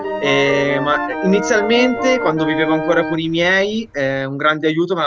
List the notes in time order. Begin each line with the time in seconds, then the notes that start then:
0.00 G3 D#4 D#5 A#5
0.24 G#3 F4
0.44 A#3 G4 D5
0.66 C4 D#5 A5
0.88 D4 F4 F5
1.08 D#4 A#4 G5
1.31 F5
1.52 A#3 D4
1.70 C4 D#4
1.96 D4 F4
2.14 A#3 D4
2.35 D#4 G5